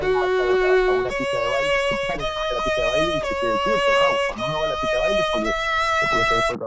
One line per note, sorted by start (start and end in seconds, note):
0.01 1.09 F#4
1.09 2.18 C#5
2.19 3.23 D#5
3.23 4.32 C#5
4.37 5.44 D#5
5.44 6.53 E5